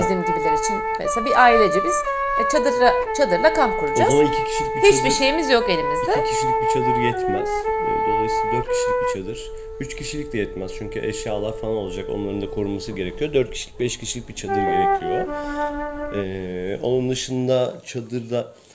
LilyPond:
\new Staff \with { instrumentName = "flute" } { \time 4/4 \tempo 4 = 118 a'2 d''2 | cis''4 b'4 a'2~ | a'2. b'4 | a'2 fis'8 gis'8 a'4~ |
a'4 b'4 a'2~ | a'1~ | a'1~ | a'8 g'4 fis'8 d'2 | }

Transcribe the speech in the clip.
Bizim gibiler için. Mesela bir ailece biz e, çadırla, çadırla kamp kuracağız. O zaman iki kişilik bir çadır... Hiçbir şeyimiz yok elimizde. İki kişilik bir çadır yetmez. E, dolayısıyla dört kişilik bir çadır. Üç kişilik de yetmez çünkü eşyalar falan olacak. Onların da korunması gerekiyor. Dört kişilik, beş kişilik bir çadır gerekiyor. Ee, onun dışında çadırda